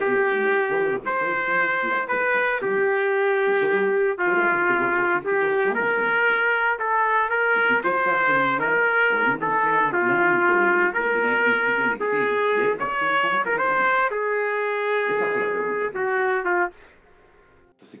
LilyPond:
\new Staff \with { instrumentName = "trumpet" } { \time 4/4 \tempo 4 = 115 g'2 c''2 | b'4 g'2. | f'2 g'4 ais'4~ | ais'4 a'4 ais'4 c''4~ |
c''8 ais'4. a'4 f'4~ | f'4 ais'2 gis'4~ | gis'8 cis''4~ cis''16 ais'16 c''4 gis'4~ | gis'2~ gis'8 fis'4 f'8 | }